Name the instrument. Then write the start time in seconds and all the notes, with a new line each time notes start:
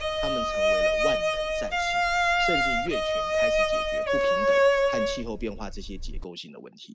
violin
0.00 D#5
1.71 F5
2.90 D#5
4.06 C#5